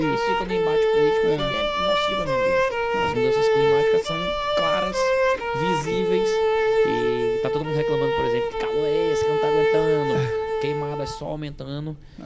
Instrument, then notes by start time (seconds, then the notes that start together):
violin
0.00 A#4
0.48 A4
1.38 D5
2.26 C5
2.69 A#4
3.14 A4
4.04 D5
4.92 C5
5.39 A#4
5.85 A4
7.63 A#4
8.52 A4